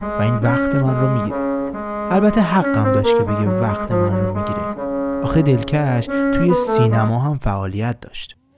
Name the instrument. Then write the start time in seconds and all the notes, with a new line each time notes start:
bassoon
0.01 G#3
0.41 C#4
0.85 G#3
1.28 C#3
1.72 G#3
2.60 C#4
2.82 C4
3.02 A#3
3.26 G#3
3.45 F#3
3.66 G#3
3.89 F3
4.10 F#3
4.33 G#3
4.75 C#3
6.06 C#4
6.47 B3
6.66 A3
6.90 G#3